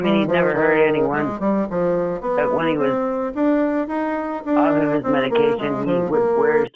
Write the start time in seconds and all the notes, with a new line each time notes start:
0.02 G3
0.27 F3
0.53 D#3
1.12 G#3
1.39 G3
1.69 F3
2.20 B3
2.77 C4
3.34 D4
3.87 D#4
4.45 D4
5.03 C4
5.29 A#3
5.57 G#3
5.85 F3
6.11 A#3